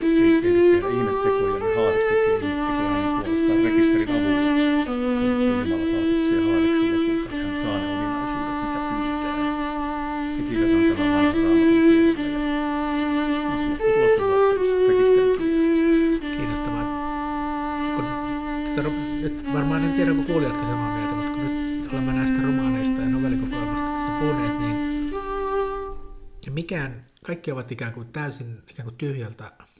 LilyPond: \new Staff \with { instrumentName = "viola" } { \time 4/4 \tempo 4 = 74 e'8 f'8 g'4 a'4 d'4 | e'4 d'4 b4 e'4~ | e'4 d'2.~ | d'4 e'8 d'8 e'4 d'4~ |
d'4 a'8 g'8 fis'4 e'4 | d'1 | cis'4 d'2 c'4~ | c'4 d'2 g'4 | }